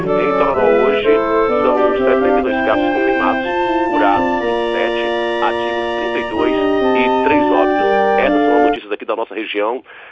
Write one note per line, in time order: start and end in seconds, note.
0.00 0.48 F#3
0.00 0.27 D4
0.00 0.53 A4
0.07 0.53 D5
0.27 0.51 C#4
0.53 1.03 G#3
0.53 1.02 B3
0.53 1.02 B4
0.53 1.01 E5
1.02 1.47 A3
1.02 1.50 E4
1.02 1.74 A4
1.02 1.49 C5
1.47 1.96 B3
1.47 1.99 D4
1.47 1.97 D5
1.74 2.43 G4
1.97 2.70 C4
1.97 2.19 C4
1.97 2.19 E5
2.19 2.43 D4
2.19 2.44 F5
2.43 2.70 E4
2.43 3.89 C5
2.50 3.43 G5
2.71 2.96 D4
2.71 2.93 F4
2.93 3.20 E4
2.93 3.18 G4
3.19 3.44 C4
3.19 3.43 E4
3.43 3.66 F4
3.43 6.34 F4
3.43 4.40 A5
3.66 3.90 E4
3.90 4.14 D4
3.90 6.33 D5
4.16 4.40 C4
4.40 6.33 A#3
4.40 6.82 A#5
6.34 6.56 D#4
6.34 7.30 G4
6.34 7.28 D#5
6.56 6.79 D4
6.79 7.28 C4
6.79 7.52 A5
7.28 7.78 D4
7.28 7.79 F#4
7.28 8.73 D5
7.52 8.25 G5
7.78 8.25 G3
7.78 8.27 A#4
8.25 8.73 D4
8.25 8.76 A4
8.25 8.76 F5